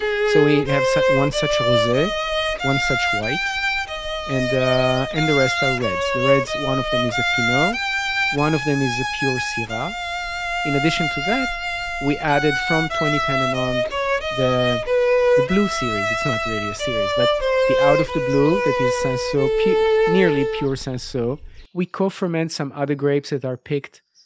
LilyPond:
\new Staff \with { instrumentName = "violin" } { \time 4/4 \tempo 4 = 93 gis'4 c''4 d''4 dis''4 | f''4 g''4 dis''2 | f''4 cis''4 dis''4 f''4 | g''4 gis''2 f''4~ |
f''2. fis''4 | e''4 dis''8 cis''8 dis''4 b'4 | e''2 d''4 c''4 | b'2 a'2 | }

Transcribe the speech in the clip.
So we have one such rosé, one such white, and uh, and the rest are reds. The reds, one of them is a Pinot, one of them is a pure Syrah. In addition to that, we added from 2010 and on the the blue series. It's not really a series, but the out of the blue that is Cinsault, pu- nearly pure Cinsault. We co-ferment some other grapes that are picked